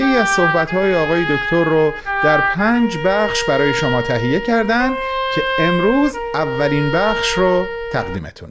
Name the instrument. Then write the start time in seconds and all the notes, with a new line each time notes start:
oboe
0.00 G4
0.66 G#4
2.05 G4
2.57 G#4
2.72 A#4
4.78 C5
6.13 A#4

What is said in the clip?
ای از صحبتهای آقای دکتر رو در پنج بخش برای شما تهیه کردن که امروز اولین بخش رو تقدیمتون